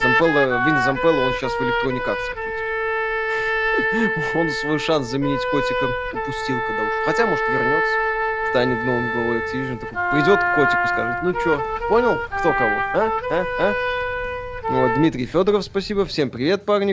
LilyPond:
\new Staff \with { instrumentName = "oboe" } { \time 4/4 \tempo 4 = 127 a'8 gis'8 fis'4 b'4 ais'4 | b'4 a'2.~ | a'2. b'4~ | b'4 a'2.~ |
a'1~ | a'4 f'2. | ais'8 a'8 ais'4 g'4. a'8 | b'2. a'4 | }